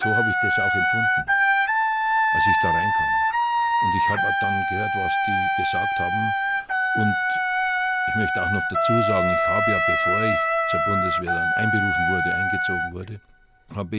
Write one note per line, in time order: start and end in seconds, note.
0.00 1.25 F#5
1.27 1.67 G5
1.67 3.32 A5
3.32 4.16 A#5
4.16 6.66 G5
6.68 8.73 F#5
8.73 11.23 E5
11.26 12.93 F#5